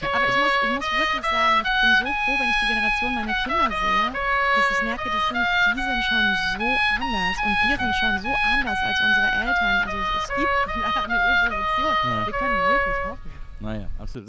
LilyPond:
\new Staff \with { instrumentName = "oboe" } { \time 4/4 \tempo 4 = 146 cis''2 dis''4 e''4 | fis''4 gis''2. | fis''8 e''8 dis''4 cis''2 | dis''4 f''4 fis''2 |
gis''4 ais''4 gis''4 fis''4 | gis''4 fis''2 f''4 | dis''4 cis''4 dis''4 f''4 | dis''2 cis''2 | }